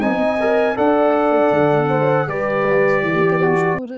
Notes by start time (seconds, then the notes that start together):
0.00 C4 D#4 D#5 G#5
0.40 A#4
0.75 D4 A4 D5 F#5
1.50 D3
1.88 C5
2.27 G3 G4 B4 D5
3.01 E3 G4
3.40 F#4